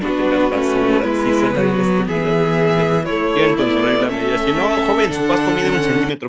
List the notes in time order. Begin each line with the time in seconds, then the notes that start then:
0.00 B3 D4 F#4 B4
0.52 A3 C#4
1.02 G#3 B3 E4
1.56 F#3 F#4
2.07 E3 G#4 E5
3.04 A3 E4 C#5
3.57 B3 D5
4.08 C#4 A4 E5
5.07 D3 D4 F#5
5.60 C#4